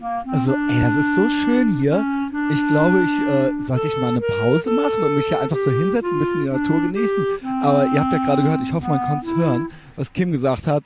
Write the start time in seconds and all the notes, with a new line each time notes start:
0.00 A#3
0.24 C4
0.46 D4
1.86 C#4
2.30 D4
3.73 A4
4.19 A#4
4.63 A4
5.51 G4
6.00 F4
6.49 D4
6.92 G4
7.41 C4
8.79 B3
9.22 E4